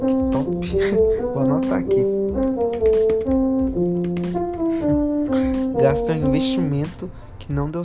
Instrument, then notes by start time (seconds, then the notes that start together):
tuba
0.00 C4
0.45 F3
0.71 G3
0.93 A3
1.18 B3
1.38 C4
1.87 G3
2.34 C4
2.56 A#3
2.79 A3
3.25 C4
3.75 F3
4.34 F4
4.57 E4
4.80 D4
5.28 C4
5.74 A#3
6.21 C4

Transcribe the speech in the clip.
que top. Vou anotar aqui. Gasto é um investimento que não deu